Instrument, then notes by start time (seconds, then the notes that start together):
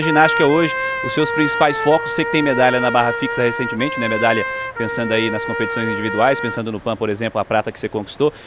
trumpet
0.01 A#4
0.48 C5
1.19 A#4
1.67 A4
1.89 A#4
3.78 C5
4.75 A#4